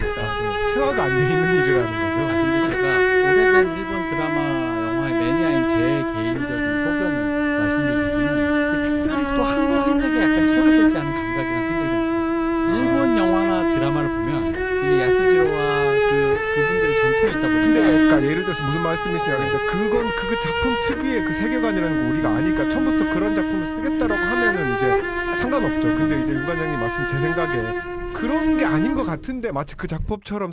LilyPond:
\new Staff \with { instrumentName = "cello" } { \time 4/4 \tempo 4 = 66 gis'4 fis'4 e'4 fis'4 | e'2. d'4~ | d'2 cis'4 dis'4 | e'1 |
fis'4 gis'4 a'4 dis'4 | gis'2 ais'4 dis'4~ | dis'2~ dis'8 f'8 g'8 f'8 | dis'4 f'2 dis'4 | }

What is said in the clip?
일단 맞습니다. 체화가 안돼 있는 일이라는 거죠. 아 근데 제가 오래된 일본 드라마 영화의 매니아인 제 개인적인 소견을 말씀드리자면은 이 특별히 또 한국인에게 약간 체화되지 않은 감각이라는 생각이 좀 있어요. 일본 영화나 드라마를 보면 이게 야스지로와 그 그분들의 전통이 있다 보니까 근데 그러니까 예를 들어서 무슨 말씀이시냐 근데 네. 그건 그 작품 특유의 그 세계관이라는 거 우리가 음. 아니까 처음부터 그런 작품을 쓰겠다라고 하면은 이제 상관없죠. 근데 음. 이제 윤 관장님 말씀 제 생각에 그런 게 아닌 것 같은데 마치 그 작법처럼